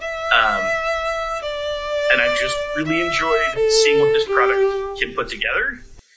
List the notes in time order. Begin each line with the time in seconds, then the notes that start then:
0.00 E5
1.42 D5
2.85 E5
3.55 A4
4.27 G4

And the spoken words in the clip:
Um, and I've just really enjoyed seeing what this product can put together.